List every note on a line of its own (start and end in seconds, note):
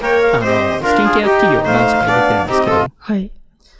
0.00 0.41 A#3
0.00 0.42 A#4
0.00 0.41 C#5
0.00 0.20 G5
0.20 0.41 F5
0.41 0.82 C4
0.41 0.81 G4
0.41 0.82 C5
0.41 0.82 D#5
0.81 1.24 D4
0.81 1.22 F4
0.81 1.03 A#4
0.81 1.23 F5
1.04 1.23 G#4
1.23 1.65 D#4
1.23 2.05 D#4
1.23 1.64 G4
1.23 1.65 G5
1.64 2.06 A3
1.64 2.05 C5
1.64 2.48 F5
2.05 2.46 B3
2.05 2.46 D4
2.05 2.48 D5
2.46 2.86 C4
2.46 2.67 D#4
2.46 2.66 G4
2.46 2.86 D#5
2.66 2.86 F4
2.66 2.86 A4